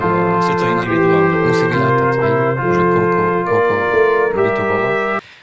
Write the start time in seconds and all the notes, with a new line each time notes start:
0.00 F3 F4 A4 C5
0.86 E3 G4
1.31 A4
1.72 C3 F4 A#4
2.21 E4
2.56 F3 F4 A4
3.45 A#3 A#4 D5
3.91 A3
4.34 G3 G4 E5